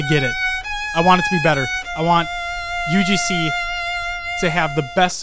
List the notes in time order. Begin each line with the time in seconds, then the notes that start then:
0.00 F#5
0.64 G#5
1.52 F#5
1.84 F5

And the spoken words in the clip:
get it. I want it to be better. I want UGC to have the best